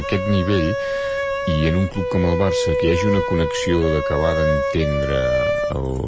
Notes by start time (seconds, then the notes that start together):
0.00 C#5
1.94 B4
3.81 C#5
4.79 D5